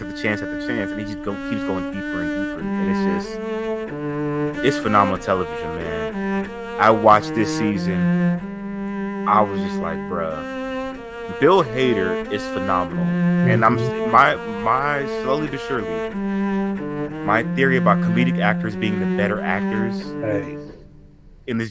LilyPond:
\new Staff \with { instrumentName = "cello" } { \time 4/4 \tempo 4 = 93 d'2 cis'4 d'4 | g4 a4 d4 d'8 c'8 | ais4 a8 g8 ais4 dis4 | f4 g2. |
c'4 ais4 a4 c'4 | f4 a4 ais4 a4 | ais8 a8 g4 d8 dis8 f4~ | f4 fis4 g4 d4 | }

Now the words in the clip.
after chance after chance, and he just go, keeps going deeper and deeper, and it's just it's phenomenal television, man. I watched this season. I was just like, bruh, Bill Hader is phenomenal. And I'm Mhm. my my slowly but surely, my theory about comedic actors being the better actors Hey, in this